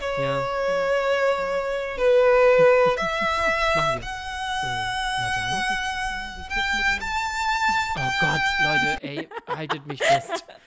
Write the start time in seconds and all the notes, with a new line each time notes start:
0.00 C#5
1.98 B4
2.96 E5
4.02 F#5
6.49 G5
7.00 A5
7.96 G5